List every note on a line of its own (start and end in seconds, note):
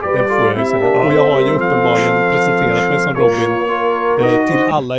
0.00 0.54 G3
0.00 0.26 G4
0.00 0.28 B4
0.00 0.54 D5
0.28 0.54 F4
0.28 0.54 A4
0.54 0.81 C4
0.54 0.80 E4
0.54 1.07 G4
0.54 1.60 E5
0.80 1.07 A#3
0.80 1.06 D4
1.06 1.32 A3
1.06 3.14 C4
1.06 1.33 C5
1.32 1.58 G3
1.32 1.57 A#4
1.57 3.14 F3
1.57 3.14 A4
1.57 3.14 F5
3.14 4.20 A#3
3.14 3.68 A#3
3.14 3.68 F4
3.14 4.18 C#5
3.68 4.19 F4
3.68 4.46 A#4
4.19 4.71 D#4
4.19 4.71 F#4
4.19 4.71 D#5
4.47 4.71 C5